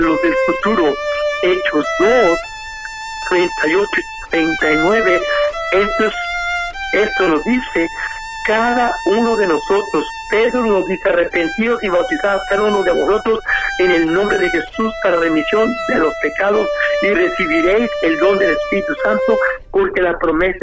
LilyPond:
\new Staff \with { instrumentName = "violin" } { \time 4/4 \tempo 4 = 98 c''4 d''2 e''4 | a''2. g''8 f''8 | e''8 d''8 e''4 f''4 g''4 | a''1~ |
a''2~ a''8 g''8 fis''4~ | fis''2 g''4 fis''4 | e''2. d''4 | e''4 d''2 c''4 | }